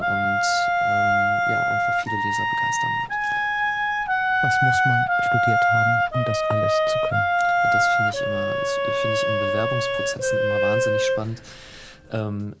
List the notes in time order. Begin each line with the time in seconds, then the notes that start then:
0.00 F5
2.05 A#5
3.08 G#5
4.07 F#5
5.07 F5
6.10 D#5
7.10 F5
8.13 C#5
10.18 C5